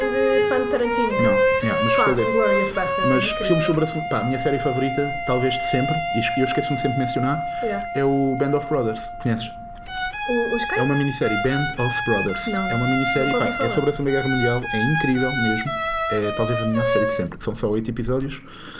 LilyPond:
\new Staff \with { instrumentName = "violin" } { \time 4/4 \tempo 4 = 111 gis'4. ais'8 c''4 cis''4 | c''4 cis''4 dis''4 f''4~ | f''1~ | f''1~ |
f''2~ f''16 fis''8 gis''4~ gis''16~ | gis''8. f''8 fis''8 gis''4 f''4~ f''16~ | f''2 fis''4 gis''4 | fis''4 e''4 dis''4 cis''4 | }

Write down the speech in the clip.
és grande fã de Tarantino, né? Não, yeah, mas gostei desse. Inglorious Bastards. Mas é filmes sobre a segunda. Pá, a minha série favorita, talvez de sempre, e eu esqueço-me sempre de mencionar, Yeah. é o Band of Brothers. Conheces? O- Os quem? É uma minissérie, Band of Brothers. Não, é uma minissérie, pá, é sobre a Segunda Guerra Mundial, é incrível mesmo. É talvez a melhor série de sempre, são só oito episódios.